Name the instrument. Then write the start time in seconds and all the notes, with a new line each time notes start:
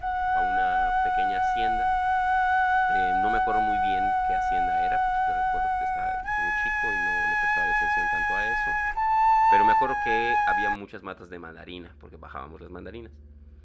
flute
0.00 F#5
6.24 G#5
8.95 A5
9.84 G#5